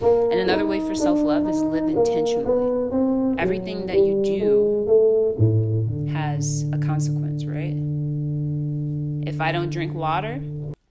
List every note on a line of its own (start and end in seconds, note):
0.01 0.50 A#3
0.51 1.00 D#4
1.00 1.44 D4
1.44 1.93 D#4
1.95 2.44 A#3
2.45 2.90 B3
2.90 3.39 C4
3.41 3.90 F#3
3.92 4.39 G3
4.39 4.86 G#3
4.86 5.35 A3
5.38 5.86 A2
5.86 10.74 D3